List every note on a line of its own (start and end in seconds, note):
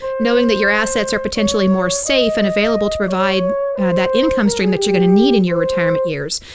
0.01 1.35 C5
1.35 2.03 C#5
2.05 3.07 D#5
3.07 3.75 C#5
3.75 4.43 C5
4.43 4.60 A#4
4.60 4.75 G#4
4.75 5.43 G4
5.45 6.14 C5